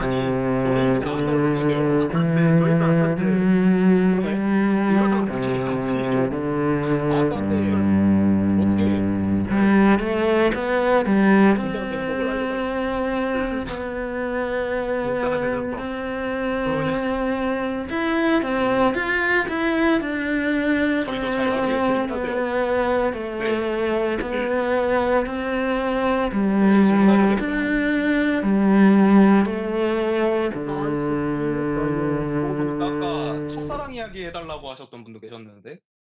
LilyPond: \new Staff \with { instrumentName = "cello" } { \time 4/4 \tempo 4 = 57 c4 d4 e4 fis4 | g4 c4 d4 g,4~ | g,4 g8 a8 b8 g8 c'4~ | c'4 b2 c'4~ |
c'4 e'8 c'8 f'8 e'8 d'4 | c'4 b4 a4 b4 | c'4 g4 d'4 g4 | a4 d2. | }